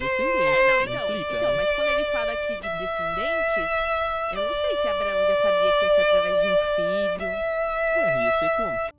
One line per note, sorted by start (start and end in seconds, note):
0.00 0.87 C5
0.87 2.60 D5
2.62 4.35 E5
4.35 7.18 D5
7.19 8.91 E5